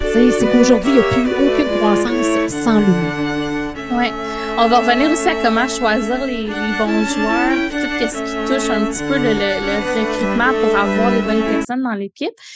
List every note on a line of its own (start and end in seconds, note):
0.00 0.40 D4
0.00 0.79 F#4
0.00 0.41 A4
0.00 0.83 D5
0.41 0.82 B3
0.41 0.82 B4
0.82 1.23 A#3
0.82 1.24 G4
0.82 1.24 C#5
0.82 1.25 E5
1.24 1.44 B3
1.24 1.66 F#4
1.24 2.07 B4
1.24 2.06 D5
1.44 1.65 A3
1.65 2.06 G#3
1.65 2.09 F4
2.06 2.50 A3
2.06 2.51 E4
2.06 9.78 A4
2.06 2.48 C#5
2.50 3.75 D3
2.50 3.74 D4
2.50 3.75 F#5
3.74 6.46 A3
3.74 6.45 C#4
3.74 6.46 E5
6.47 6.84 D4
6.47 6.86 D4
6.47 6.87 F#5
6.84 7.69 C#4
6.84 7.05 E4
6.84 7.49 A5
7.08 7.28 D4
7.28 7.70 E4
7.49 7.70 G5
7.70 8.12 D4
7.70 8.13 D4
7.70 8.12 F#5
8.12 8.95 A3
8.12 8.96 C#4
8.12 8.92 E5
8.92 9.37 D3
8.92 11.24 D4
8.92 10.17 F#5
9.39 9.59 D4
9.61 9.81 C#4
9.78 9.98 B3
9.78 10.40 B4
9.98 10.19 A3
10.20 10.41 G3
10.20 11.65 E5
10.42 10.83 A3
10.42 10.83 A4
10.83 11.23 G3
10.83 11.25 B4
11.23 11.65 A3
11.23 11.65 C#4
11.23 11.46 A4
11.46 11.65 E4